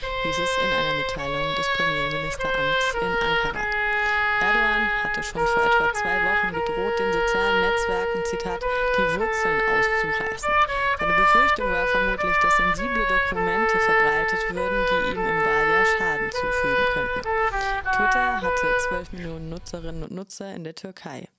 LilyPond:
\new Staff \with { instrumentName = "oboe" } { \time 4/4 \tempo 4 = 101 c''2 cis''2 | c''4 ais'4 gis'2~ | gis'4 ais'4 gis'4 ais'4~ | ais'2~ ais'8 b'4 a'8~ |
a'4. d''8 cis''8 d''4 b'8~ | b'8 d''4 cis''4 a'4.~ | a'8 b'4 a'2 b'8~ | b'4 a'8 g'8 fis'4 b'4 | }